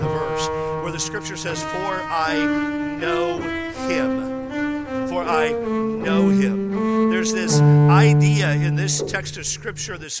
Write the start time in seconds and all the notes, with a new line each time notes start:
0.00 D#3
1.53 D#4
2.26 D4
2.99 F4
3.39 E4
3.75 C4
4.50 D4
4.85 C4
5.27 A#3
5.64 A3
6.03 G3
6.76 A3
7.49 D3